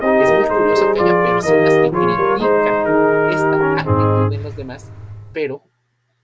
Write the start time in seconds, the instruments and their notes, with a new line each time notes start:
0.00 tuba C4, trombone D#4, horn G4, trumpet D#5
0.27 tuba A#3
0.49 tuba G#3, horn G#4, trumpet C5
0.73 tuba G3
0.97 tuba F3, trombone F4, trumpet D5
1.41 tuba D#3, trombone A#3, horn G4, trumpet D#5
1.91 tuba F3, trombone F4, horn G#4, trumpet C#5
2.17 tuba G3, horn A#4
2.38 tuba G#3, trombone D#4, horn C5, trumpet C5
2.66 horn G#4
2.85 tuba D#3, trumpet A#4
3.34 horn G4
3.61 trombone C#4
3.84 tuba G#2, trombone C4, horn D#4, trumpet G#4